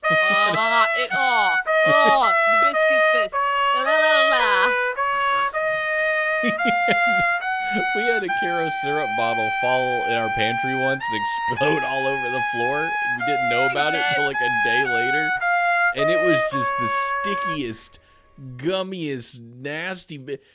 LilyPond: \new Staff \with { instrumentName = "trumpet" } { \time 4/4 \tempo 4 = 109 dis''4 e''4 fis''4 dis''4 | e''4 dis''4 cis''4 dis''4 | b'4 cis''4 dis''2 | f''4. fis''4. g''4~ |
g''1 | ais''4 gis''2. | f''4 fis''4 gis''4 fis''4 | f''4 dis''4 cis''2 | }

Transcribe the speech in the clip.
Ah, it. Oh, oh, the viscousness. La, la, la, la. we, had, a Karo syrup bottle fall in our pantry once and explode all over the floor. We didn't know about it until like a day later. And it was just the stickiest, gummiest, nasty bit.